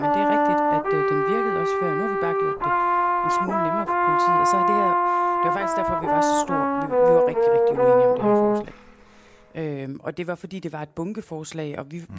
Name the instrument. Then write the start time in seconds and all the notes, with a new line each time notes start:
trombone
0.00 D4
0.84 G4
2.61 F4
3.49 E4
3.87 F4
5.59 E4
6.05 D4
6.46 C#4
6.88 B3
7.31 A#3
7.75 B3
8.21 G#3